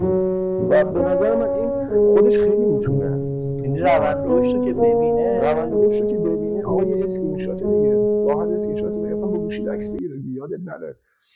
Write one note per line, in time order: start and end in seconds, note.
0.00 0.95 F#3
0.97 1.88 C#4
1.88 2.84 G#3
2.86 3.81 C#3
3.81 4.27 C#4
4.27 4.74 B3
4.77 5.70 A#3
5.70 6.65 G#3
6.67 7.62 F#3
7.62 9.99 G#3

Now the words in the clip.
و به نظر من این خودش خیلی می‌تونه یعنی روند رشد رو که ببینه. روند رشد رو که ببینه آقا یه اسکرین شات دیگه. راحت اسکرین شات بگیر اصلا با گوشی عکس بگیره یادت نره.